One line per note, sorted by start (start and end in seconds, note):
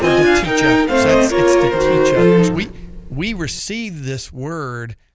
0.00 0.21 C4
0.00 0.43 F4
0.00 0.24 D#5
0.00 0.44 G#5
0.21 0.42 D4
0.21 0.46 F5
0.44 0.87 D#4
0.44 0.88 A#4
0.44 0.86 G5
0.87 1.30 A3
0.87 1.30 C4
0.87 1.29 C5
0.87 1.08 F5
1.08 1.29 D#5
1.29 1.72 A#3
1.29 1.72 F4
1.29 2.14 A#4
1.29 1.70 C#5
1.70 2.15 D#3
1.70 2.14 F#4
1.70 2.55 C5
2.14 2.59 F3
2.14 2.35 F4
2.14 2.56 A4
2.37 2.58 D#4